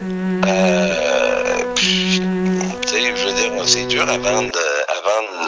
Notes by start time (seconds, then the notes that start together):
0.00 F#3
0.91 B3
1.80 F#3
2.70 B3
3.59 B2